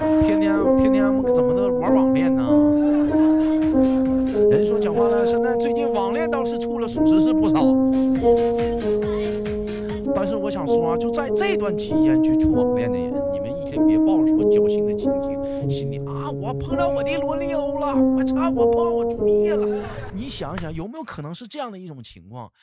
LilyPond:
\new Staff \with { instrumentName = "tuba" } { \time 4/4 \tempo 4 = 97 dis'4 c'4 b4 c'4 | d'4 dis'4 c'4 gis4 | ais2.~ ais16 dis'8.~ | dis'16 c'4 ais4 gis4.~ gis16~ |
gis16 cis'4 ais4 gis4 dis'8.~ | dis'16 b4 cis'4 dis'4 gis8.~ | gis16 cis'4 cis4.~ cis16 cis'4~ | cis'4 c'4 ais4 gis4 | }